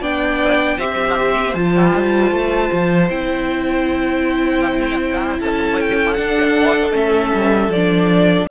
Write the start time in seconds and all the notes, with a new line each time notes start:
0.00 B3 D4 D5 G5
0.77 C4 G4 C5 E5
1.54 F3 F4 A5
1.96 G3
2.31 A3
2.72 F3
3.09 C4 E4 G5
5.39 C#4 A4 A5
5.79 G5
6.13 D4 F#5
6.92 A3 C#4 E5
7.34 G3
7.68 F3 D5
7.75 D4